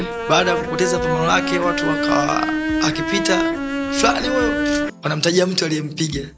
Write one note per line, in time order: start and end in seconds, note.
0.00 0.64 A#3
0.64 1.29 B3
1.29 1.62 C#4
1.63 2.28 D4
2.28 2.93 D#4
2.94 3.54 E4
3.54 4.19 C#4
4.23 4.88 D4